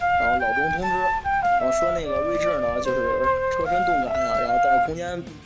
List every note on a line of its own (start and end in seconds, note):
0.00 0.39 F5
0.39 0.80 G5
0.81 1.22 A5
1.23 1.42 G5
1.42 1.60 F5
1.60 2.00 E5
2.04 2.84 D5
2.84 3.65 C5
3.65 4.05 F5
4.06 4.46 E5
4.46 4.87 F5